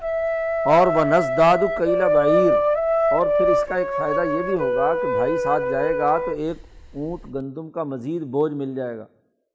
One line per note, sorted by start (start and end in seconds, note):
0.00 1.82 E5
1.84 2.74 D5
2.74 3.20 E5
3.20 3.66 D5
3.67 4.57 C#5
4.57 6.39 B4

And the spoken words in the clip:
اور وہ نزداد قیلا بعیر۔ اور پھر اس کا ایک فائدہ یہ بھی ہوگا کہ بھائی ساتھ جائے گا تو ایک اونٹ گندم کا مزید بوجھ مل جائے گا۔